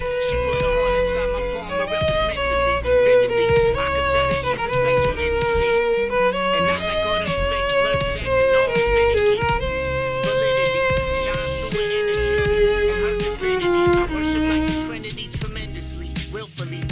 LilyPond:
\new Staff \with { instrumentName = "violin" } { \time 4/4 \tempo 4 = 128 b'2.~ b'8 cis''8 | dis''4 cis''4 b'4 ais'4 | cis''4. b'16 ais'16 b'4 ais'4~ | ais'4 b'8 cis''4 dis''4 cis''8~ |
cis''4. c''4 ais'4 gis'8 | ais'8 c''2.~ c''8~ | c''4 gis'2.~ | gis'8 fis'8 f'4 dis'2 | }